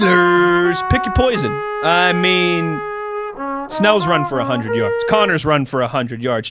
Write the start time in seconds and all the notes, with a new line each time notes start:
0.00 F4
0.63 F#4
1.34 G#4
3.36 C#4
3.70 D#4
3.99 F4
4.32 C#4
4.67 A#4